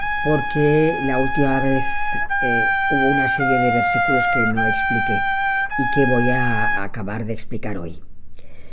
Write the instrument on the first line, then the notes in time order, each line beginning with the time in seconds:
trumpet
0.00 G#5
2.28 G5
3.39 F5
4.55 G5
5.69 G#5